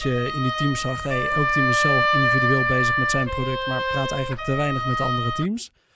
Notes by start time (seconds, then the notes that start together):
0.00 D#5
1.09 D5
3.26 C5
4.37 D#5